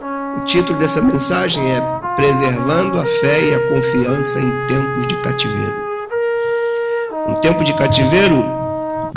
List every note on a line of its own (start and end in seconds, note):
0.00 1.53 C#4
1.53 2.02 D#4
2.02 2.53 F4
2.54 3.01 C#4
3.01 4.03 A#4
4.05 6.09 G#4
6.10 7.10 A#4
7.10 9.12 D#4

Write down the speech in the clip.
o título dessa mensagem é Preservando a Fé e a Confiança em Tempos de Cativeiro. Um tempo de cativeiro,